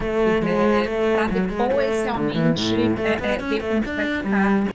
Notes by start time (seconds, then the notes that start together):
0.00 A3
0.42 G#3
0.85 A3
1.30 F#3
1.49 G#3
1.72 A3
2.15 D3
2.34 E3
2.55 A2
2.97 A3
3.19 B3
3.39 C#4
3.60 A3
3.85 D4
4.23 G3